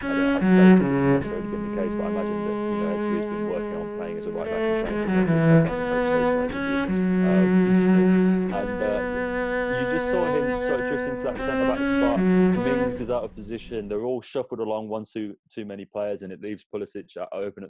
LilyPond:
\new Staff \with { instrumentName = "cello" } { \time 4/4 \tempo 4 = 148 cis'4 fis4 cis4 gis4~ | gis1~ | gis2. a4 | gis8 fis8 e4 b2 |
cis'4 fis2.~ | fis4 b2.~ | b1 | c'4 cis'4 fis4 b4 | }